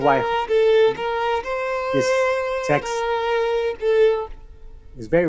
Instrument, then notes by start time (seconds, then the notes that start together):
violin
0.00 A#4
0.48 A4
0.96 A#4
1.43 C5
2.81 A#4
3.80 A4